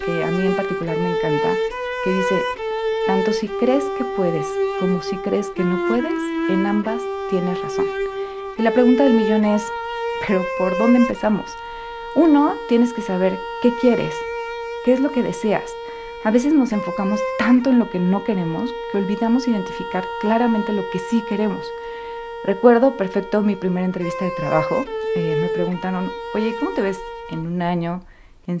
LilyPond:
\new Staff \with { instrumentName = "violin" } { \time 4/4 \tempo 4 = 70 g'4 a'4 b'4 a'4 | g'2~ g'8 f'8 e'4 | g'2 a'4 ais'4 | c''4 ais'2.~ |
ais'2.~ ais'8 c''8~ | c''8 ais'2.~ ais'8~ | ais'1 | c''4 a'4 ais'2 | }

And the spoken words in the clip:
que a mí en particular me encanta, que dice, tanto si crees que puedes como si crees que no puedes, en ambas tienes razón. Y la pregunta del millón es, pero ¿por dónde empezamos? Uno, tienes que saber qué quieres, qué es lo que deseas. A veces nos enfocamos tanto en lo que no queremos que olvidamos identificar claramente lo que sí queremos. Recuerdo perfecto mi primera entrevista de trabajo. Eh, me preguntaron, oye, ¿cómo te ves en un año, en